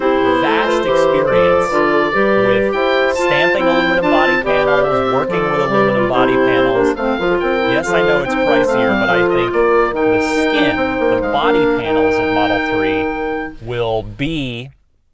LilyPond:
<<
  \new Staff \with { instrumentName = "oboe" } { \time 4/4 \tempo 4 = 142 c''2. d''4~ | d''2~ d''8 g''4 a''8~ | a''8 g''4 a''4 g''8 f''8 e''8~ | e''8 d''2 c''4.~ |
c''8 f''4 g''4 f''4 g''8~ | g''8 f''4. dis''8 d''4 g''8~ | g''2~ g''8 f''4. | g''1 | }
  \new Staff \with { instrumentName = "horn" } { \time 4/4 g'4 a'8 b'8 c''2 | b'8 a'8 b'4. c''4.~ | c''2~ c''8 d''4. | c''4. b'4 g'4.~ |
g'8 c''8 ais'16 a'16 ais'4 a'4 c''8~ | c''4~ c''16 ais'16 a'4 ais'4.~ | ais'4. c''4. ais'4~ | ais'1 | }
  \new Staff \with { instrumentName = "clarinet" } { \time 4/4 e'4. f'8 g'4 a'4 | f'4 g'2~ g'8 f'8~ | f'8 e'4 f'4 g'4.~ | g'8 a'4 g'8 f'8 e'4. |
d'8 c'8 f'4 e'8 f'4 dis'8 | d'8 c'4 f'2 dis'8~ | dis'2. d'4 | dis'1 | }
  \new Staff \with { instrumentName = "bassoon" } { \time 4/4 c'8 b8 a4 e4 f4 | d4 g4. e'4 f'8~ | f'8 c'4 d'8 c'8 b4 c'8~ | c'8 f4 g4 c4 c'8 |
ais8 a8 f8 c'4 f4 c'8 | ais8 a8 g8 f4 ais4 dis8~ | dis8 dis'8 d'8 c'8 ais8 gis8 ais4 | dis1 | }
>>